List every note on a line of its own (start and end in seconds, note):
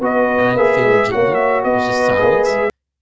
0.00 0.54 B3
0.00 0.55 F#4
0.00 1.10 B4
0.00 0.56 D#5
0.55 0.82 A#3
0.55 1.10 G#4
0.55 1.10 E5
0.82 1.09 G#3
1.10 1.64 A#3
1.10 2.18 F#4
1.10 1.64 C#5
1.10 1.34 F#5
1.34 1.61 E5
1.63 2.18 B3
1.63 2.70 B4
1.63 2.44 D#5
2.18 2.48 A#3
2.18 2.70 G#4
2.44 2.70 G#3
2.44 2.70 E5